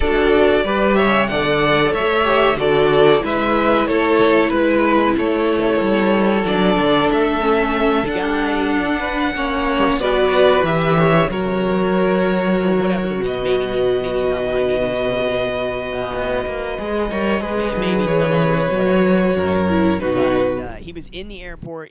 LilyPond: <<
  \new Staff \with { instrumentName = "violin" } { \time 4/4 \tempo 4 = 93 d''4. e''8 fis''4 e''4 | d''4 e''4 cis''4 b'4 | cis''2 d''4 e''4~ | e''8 fis''2. d''8~ |
d''8 e''4 cis''2~ cis''8~ | cis''8 dis''2.~ dis''8~ | dis''1 | cis''2. b'4 | }
  \new Staff \with { instrumentName = "violin" } { \time 4/4 a'4 b'8 cis''8 d''4 cis''4 | a'4 b'4 a'4 b'4 | a'1~ | a'2 b'8 cis''4 b'8~ |
b'4 cis''8 ais'2~ ais'8~ | ais'8 b'2.~ b'8~ | b'2~ b'8 cis''8 b'4~ | b'2 ais'4 fis'4 | }
  \new Staff \with { instrumentName = "viola" } { \time 4/4 fis'4 g'4 a'4. g'8 | fis'4 e'2.~ | e'2 d'4. cis'8~ | cis'8 d'2 cis'4 fis'8~ |
fis'8 g'4 fis'2~ fis'8~ | fis'1~ | fis'2 gis'8 ais'8 gis'4~ | gis'4 fis'4. e'8 dis'4 | }
  \new Staff \with { instrumentName = "cello" } { \time 4/4 d'4 g4 d4 a4 | d4 gis4 a4 gis4 | a4 g4 fis8 d8 a4~ | a8 d'2 ais4 b8~ |
b8 e4 fis2~ fis8~ | fis8 b,2.~ b,8~ | b,4 b8 ais8 gis8 g8 gis8 fis8 | e4 fis4 fis,4 b,4 | }
>>